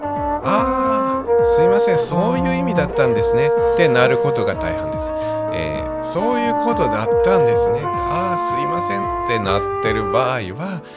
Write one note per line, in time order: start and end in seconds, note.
0.00 0.41 D4
0.43 1.24 C4
1.24 2.07 A#3
2.07 2.89 F3
2.90 4.53 A#3
4.53 6.17 D#4
6.17 6.99 D4
7.03 7.82 A#3
7.82 9.45 F4
9.45 10.27 G4